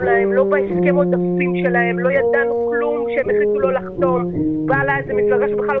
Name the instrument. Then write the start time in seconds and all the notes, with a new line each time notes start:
tuba
0.00 G3
0.69 F3
2.15 A#3
3.24 G#3
3.60 F#3
3.97 F3
4.35 D#3
4.70 C#3
5.09 G#3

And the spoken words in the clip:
להם, לא בהסכם עודפים שלהם, לא ידענו כלום שהם החליטו לא לחתום. בל"ד זו מפלגה שבכלל לא